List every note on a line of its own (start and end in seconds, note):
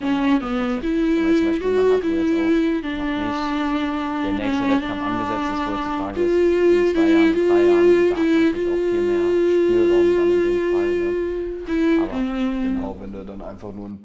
0.00 0.40 C#4
0.40 0.81 B3
0.82 1.60 E4
1.60 2.01 F#4
2.02 2.82 E4
2.82 4.41 D4
4.41 4.80 C#4
4.80 6.11 D4
6.16 6.94 F4
6.94 7.34 E4
7.34 8.14 F4
8.16 8.54 E4
8.54 11.66 F4
11.67 12.07 E4
12.10 12.91 C4